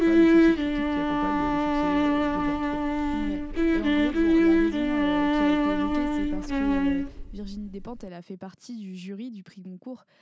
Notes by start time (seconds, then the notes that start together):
0.00 E4
0.56 D4
3.56 E4
3.83 D4
4.14 E4
4.71 D4
6.47 C#4